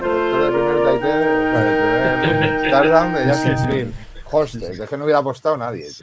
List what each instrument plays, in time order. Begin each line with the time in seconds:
0.00 bassoon A3, clarinet F4, flute C5, oboe C5
0.48 bassoon A#3, oboe A#4, flute D5
0.98 bassoon D#3, clarinet D#4, flute G5
3.31 bassoon D#4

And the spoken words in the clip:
El sector del primer Titan, o sea, del primer touchdown de Justin Sí, sí. Fields. Hostes, es que no hubiera apostado nadie.